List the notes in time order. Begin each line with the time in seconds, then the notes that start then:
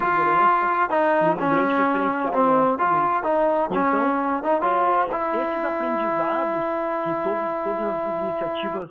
0.00 F4
0.90 D#4
1.39 C#4
2.33 C4
2.78 F4
3.23 D#4
3.73 C#4
4.43 D#4
4.61 F4
5.11 E4